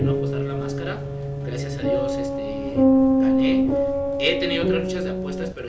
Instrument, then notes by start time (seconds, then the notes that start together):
tuba
0.00 C#3
1.82 C#4
2.75 C4
3.68 C#4
4.62 F#3